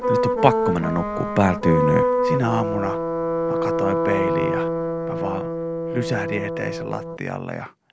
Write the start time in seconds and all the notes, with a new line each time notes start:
0.00 B3
0.35 A3
0.81 G#3
1.60 B3
2.40 E3